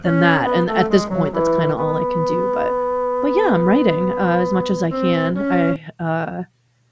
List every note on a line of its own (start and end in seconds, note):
0.04 0.43 C#4
0.43 0.65 B3
0.67 0.89 A3
0.89 1.09 G#3
1.09 1.30 F#3
1.31 1.75 E3
1.75 4.89 B3
4.89 5.33 C4
5.33 5.76 C#4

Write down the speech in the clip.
than that and at this point that's kind of all i can do but but yeah i'm writing uh, as much as i can i uh